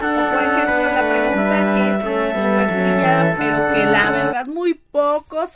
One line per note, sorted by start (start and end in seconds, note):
0.00 0.33 D4
0.00 2.00 D4
0.00 0.67 A4
0.00 1.34 F#5
0.35 0.68 C#4
0.67 0.98 B3
0.67 2.00 B4
0.98 1.32 A3
1.33 2.00 G3
1.33 3.35 E5
2.01 2.35 A3
2.01 2.33 C#4
2.01 4.33 A4
2.33 2.68 G3
2.33 2.67 B3
2.68 3.02 F#3
2.68 3.35 C#4
3.02 3.35 E3
3.36 3.68 D3
3.36 4.01 D4
3.36 4.33 F#5
3.68 4.01 C#3
4.01 4.33 D3
4.01 4.33 C#4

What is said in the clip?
O por ejemplo, la pregunta que es súper trillada, pero que la verdad muy pocos